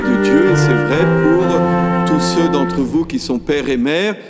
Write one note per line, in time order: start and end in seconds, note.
0.00 0.46 G3
0.00 0.90 D4
0.00 0.46 G4
0.00 1.40 A#4
0.46 0.93 D3
0.46 0.93 F4
0.90 1.40 E3
0.90 2.76 C4
0.98 1.38 G4
1.38 2.81 F3
1.38 2.78 F4
1.38 2.81 A4